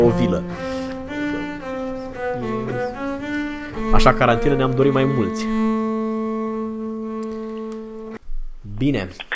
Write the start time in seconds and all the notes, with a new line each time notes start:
0.00 F3
0.55 C4
1.07 D4
1.60 C4
2.15 B3
2.41 A3
2.70 B3
2.94 C#4
3.20 D4
3.75 A3
4.28 A#3
4.79 A3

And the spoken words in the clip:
o vilă. Adică e... Așa carantină ne-am dorit mai mulți. Bine,